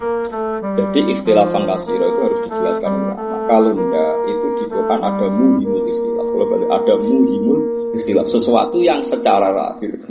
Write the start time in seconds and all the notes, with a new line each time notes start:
0.00 A#3
0.31 A3
0.61 G3
1.24 F3
1.85 A#3
2.49 A3
2.84 G3
3.16 A3
3.75 A#3
4.69 A3
5.00 G3
5.62 A#3